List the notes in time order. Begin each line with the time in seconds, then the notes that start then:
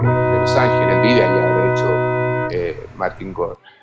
0.00 B2 D#4 F#4 B4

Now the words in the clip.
de Los Ángeles. Él vive allá, de hecho, eh, Martin Gore.